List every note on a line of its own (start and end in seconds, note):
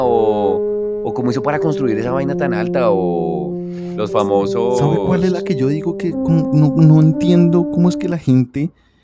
0.00 1.53 G#3
1.53 2.04 G3
2.04 4.07 F3
4.07 6.10 G3
6.11 7.12 C4
7.12 8.12 D4